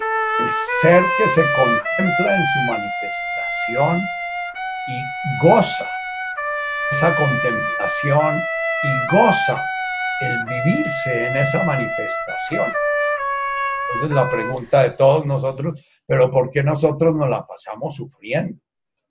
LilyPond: \new Staff \with { instrumentName = "trumpet" } { \time 4/4 \tempo 4 = 132 a'4. b'8 c''4 d''4 | e''8 f''8 g''4 f''2~ | f''2 fis''2~ | fis''2 d''2~ |
d''2 e''2 | g''4 fis''2 e''4~ | e''2. fis''8 e''8 | d''4 cis''2 b'4 | }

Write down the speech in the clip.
el ser que se contempla en su manifestación y goza esa contemplación y goza el vivirse en esa manifestación. Entonces la pregunta de todos nosotros, pero ¿por qué nosotros nos la pasamos sufriendo?